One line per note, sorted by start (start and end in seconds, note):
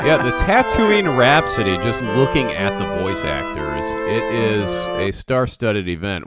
0.00 0.26 C4
0.00 0.48 E4
0.00 0.51 G4
0.00 0.22 C5
0.22 0.48 B3
0.22 0.48 G5
0.48 0.99 A3
0.48 1.01 A4
0.48 1.02 C5
0.48 1.51 F5
1.00 1.51 B3
1.00 2.03 G4
1.00 1.77 D5
1.51 2.02 C4
1.51 2.02 E5
1.77 2.54 C5
2.02 2.53 F3
2.02 2.54 A4
2.02 3.04 D5
2.54 3.05 G3
2.54 3.02 G4
2.54 3.57 B4
3.02 3.57 G#3
3.02 4.55 E4
3.02 3.55 E5
3.56 4.33 A3
3.56 5.07 A4
3.56 4.58 C5
4.35 4.56 G3
4.56 5.07 F3
4.56 5.07 F4
4.56 5.07 D5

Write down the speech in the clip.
yeah, the Tatooine yes. Rhapsody. Just looking at the voice actors, it is a star-studded event.